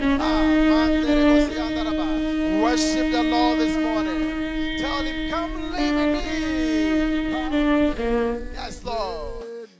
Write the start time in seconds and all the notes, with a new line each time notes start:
0.00 C#4
0.19 D#4
1.06 D4
1.50 D#4
5.77 D4
6.25 D#4
7.50 D4
7.97 A#3